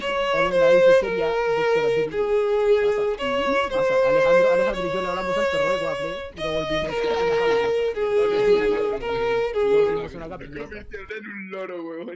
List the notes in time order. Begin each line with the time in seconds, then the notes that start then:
0.00 C#5
0.51 C5
1.02 A#4
2.11 G#4
3.18 C#5
3.70 C5
4.73 C#5
6.37 D#5
6.88 A#4
7.93 G#4
9.00 A#4
9.53 G#4